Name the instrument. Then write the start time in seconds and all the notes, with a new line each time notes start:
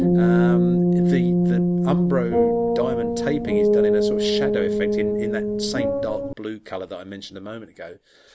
tuba
0.00 F3
2.30 A#3
3.46 G#3
5.74 C#4